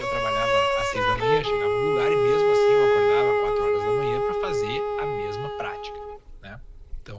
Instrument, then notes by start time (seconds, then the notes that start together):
violin
0.00 C#5
0.94 B4
1.19 A4
1.43 G#4